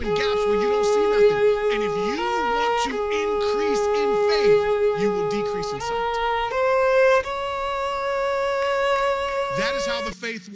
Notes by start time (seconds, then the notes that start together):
0.04 G#4
2.17 A#4
2.91 G#4
5.79 A#4
6.51 C5
7.23 C#5